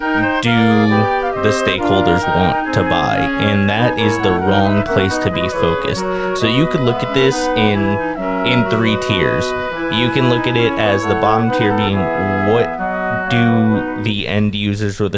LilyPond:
<<
  \new Staff \with { instrumentName = "flute" } { \time 4/4 \tempo 4 = 136 g''4 f''4 g''8. f''16 dis''4 | f''4 g''4 gis''4 f''8 cis''8 | gis''4. fis''4 e''4 dis''8~ | dis''8 cis''2 dis''4 e''8~ |
e''8 fis''4 gis''4 e''4. | dis''2 gis''2~ | gis''4 fis''2 e''4~ | e''4 dis''4 cis''8 b'4. | }
  \new Staff \with { instrumentName = "oboe" } { \time 4/4 ais'8 c''8 d''2 c''4 | ais'2 gis'2~ | gis'4 cis''4 ais'8 b'8 fis'4 | b'4. ais'4 b'4.~ |
b'2~ b'8 ais'4. | b'1 | cis''2 b'8 a'8 gis'4~ | gis'4 fis'2. | }
  \new Staff \with { instrumentName = "clarinet" } { \time 4/4 dis'4 ais'8 gis'8 g'2 | f'4 dis'2 cis'4~ | cis'8 dis'8 e'4 dis'4 cis'8 dis'8 | e'16 fis'16 gis'4 fis'2 b8 |
cis'8 dis'4 e'8 dis'8 cis'4 fis'8~ | fis'2 e'2~ | e'2 dis'4 b4~ | b2 ais4 dis'4 | }
  \new Staff \with { instrumentName = "bassoon" } { \time 4/4 dis'4 ais4 b4 c'4 | d'4 dis'4 c'4 cis'4~ | cis'8 b8 ais8 a8 fis8 gis8 ais8 b8 | gis8 e8 cis8 fis4 b,4 gis8~ |
gis16 ais16 b4 e4 fis4.~ | fis8 b,4. e4 e'8 dis'8 | cis'8 b8 a4 b4 e4~ | e4 fis2 b,4 | }
>>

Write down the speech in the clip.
do the stakeholders want to buy? And that is the wrong place to be focused. So you could look at this in in three tiers. You can look at it as the bottom tier being what do the end users or the